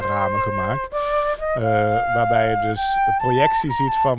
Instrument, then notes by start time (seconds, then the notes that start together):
flute
0.00 C5
0.91 D5
1.37 D#5
1.62 F5
2.76 G5
3.19 A5
3.68 A#5
3.88 A5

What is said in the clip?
ramen gemaakt. Uh, waarbij je dus projectie ziet van